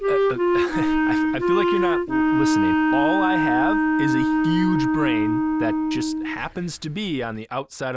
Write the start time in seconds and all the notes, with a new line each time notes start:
0.00 G4
0.35 F4
0.68 D#4
1.38 F4
2.06 D#4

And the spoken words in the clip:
Uh, uh, I, I feel like you're not l- listening. All I have is a huge brain that just happens to be on the outside